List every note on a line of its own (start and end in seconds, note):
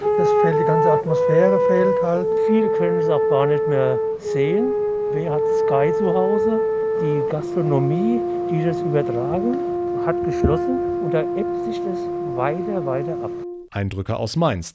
0.00 0.50 G#4
0.50 1.03 A4
1.06 2.11 B4
2.12 4.21 A4
4.21 5.24 G#4
5.24 7.34 A4
7.37 13.68 F4